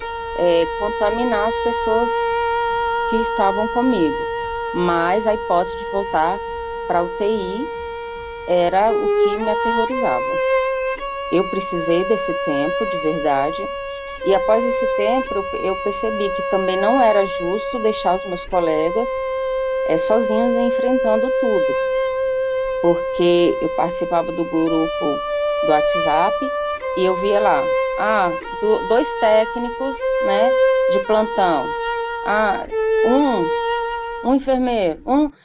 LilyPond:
\new Staff \with { instrumentName = "violin" } { \time 4/4 \tempo 4 = 56 ais'1~ | ais'1~ | ais'16 gis'8 ais'8 c''4 cis''4.~ cis''16~ | cis''4~ cis''16 c''4 cis''4.~ cis''16~ |
cis''4~ cis''16 c''2~ c''8.~ | c''2. d''4~ | d''4 c''4. ais'4. | c''4 ais'4. a'8 ais'4 | }